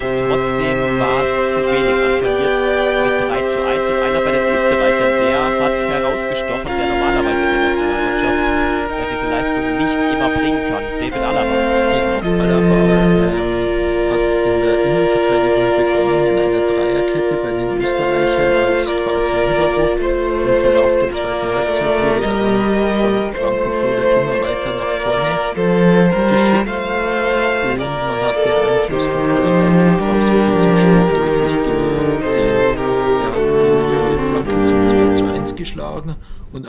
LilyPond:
<<
  \new Staff \with { instrumentName = "violin" } { \time 4/4 \tempo 4 = 54 e''4. f''8 g''4 e''4~ | e''2 f''8 g''8 gis''4 | g''2 f''4 dis''4 | d''1 |
f''4 d''4 c''4 d''4 | dis''4 c''4 d''4 c''4 | f''4 d''4 c''4 ais'4~ | ais'4 c''8 ais'8 a'4 g'4 | }
  \new Staff \with { instrumentName = "violin" } { \time 4/4 c''2 d''4 c''4~ | c''2 ais'2~ | ais'2 c''4 a'4 | ais'1 |
c''4 ais'4 c''4 ais'4~ | ais'4 c''4. ais'8 a'8 ais'8 | c''4 ais'8 a'8 g'2~ | g'4 a'8 g'8 fis'4 d'4 | }
  \new Staff \with { instrumentName = "viola" } { \time 4/4 g'1~ | g'2 f'2 | dis'2 c'4 f'4~ | f'1~ |
f'1 | g'4 f'2.~ | f'2 dis'4 d'4 | dis'2 a8 ais16 c'16 ais4 | }
  \new Staff \with { instrumentName = "cello" } { \time 4/4 c4 c'4 b4 c'4~ | c'2 cis'4 d'4 | dis'2 a4 f4 | ais1 |
a4 ais4 a4 ais8 a8 | g4 a4 ais4 f8 g8 | a4 ais4 dis8 f8 g8 f8 | dis8 d8 c4 d4 g,4 | }
>>